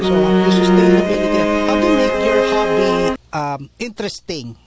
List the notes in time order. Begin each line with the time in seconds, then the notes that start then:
0.00 F#3 F#4 A#4 D#5
0.53 F4
1.03 G#3 D#4 C5
2.09 C4 G#4